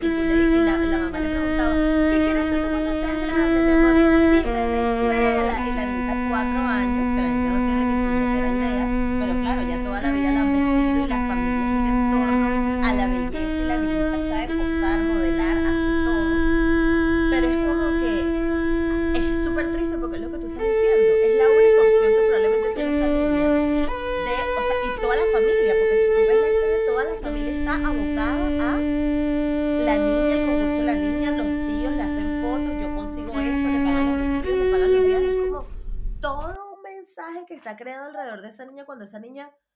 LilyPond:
\new Staff \with { instrumentName = "viola" } { \time 4/4 \tempo 4 = 54 e'4 dis'2 e'4 | ais4 b2.~ | b4 cis'4 b2 | dis'4 e'2.~ |
e'2~ e'8 a'4.~ | a'8 d'4 b'4 a'4.~ | a'8 d'2.~ d'8~ | d'2 cis'4 fis'4 | }